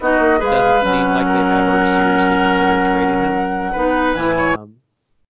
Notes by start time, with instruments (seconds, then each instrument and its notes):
0.00 bassoon B3, clarinet D#4, oboe F#4, flute D#5
0.18 bassoon A#3
0.38 bassoon G#3, clarinet G#4, oboe B4
0.44 flute F5
0.81 bassoon F#3, clarinet C#4, flute F#5
1.25 oboe A#4
3.71 bassoon B3, clarinet D#4, oboe B4
4.14 bassoon E3, clarinet E4, flute G#5
4.37 oboe C#5